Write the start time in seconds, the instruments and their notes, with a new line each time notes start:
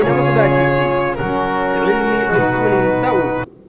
0.00 double bass C#3, saxophone F4, oboe G#4, violin C#5
1.14 saxophone C#4, oboe F#4, violin A#4
1.21 double bass F#3
2.33 double bass B2, saxophone D#4, violin B4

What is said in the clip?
آية نما صداتشستي علمي رويسون هنتاو